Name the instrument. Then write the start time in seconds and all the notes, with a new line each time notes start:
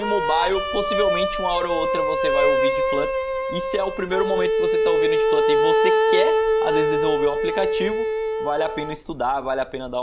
violin
0.00 A#4
0.53 D5
1.54 C5
4.08 A4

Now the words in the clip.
em mobile, possivelmente uma hora ou outra você vai ouvir de Flutter. E se é o primeiro momento que você está ouvindo de Flutter e você quer às vezes desenvolver um aplicativo, vale a pena estudar, vale a pena dar